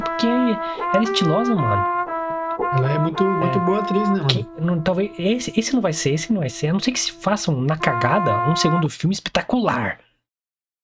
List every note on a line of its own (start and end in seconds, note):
0.00 0.78 E4
0.79 1.04 F4
1.04 1.56 G4
1.57 2.07 F4
2.07 2.59 E4
2.61 2.84 F4
2.84 3.10 E4
3.15 4.18 F4
4.18 7.79 E4
7.79 8.83 F4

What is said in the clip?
porque ela é estilosa, mano. ela é muito, muito É. boa atriz, né, mano? Que- não, talvez esse, esse não vai ser, esse não vai ser. A não ser que se façam na cagada um segundo filme espetacular.